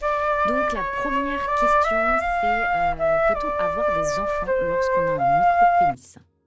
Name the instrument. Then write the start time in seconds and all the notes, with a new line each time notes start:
flute
0.01 D5
0.75 C#5
1.47 D5
1.84 E5
2.20 F5
2.98 E5
3.34 D5
4.46 C5
5.18 F5